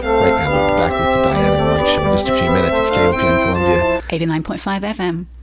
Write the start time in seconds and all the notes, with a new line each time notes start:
0.00 A3 C4 A4 F5
0.44 B3 D4 G4
0.87 C4 E5
1.33 G3 B3 D5
1.56 A3 C4
1.77 B3 D4
2.01 G3 B3
2.22 C4 E5
2.45 B3
2.70 A3 C5
2.90 D4 F5
3.11 C4 E4 G5
3.55 F3 F4 A5
3.80 E4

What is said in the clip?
right now. We'll be back with the Diana and Mike show in just a few minutes. It's KOPN Columbia. 89.5 FM.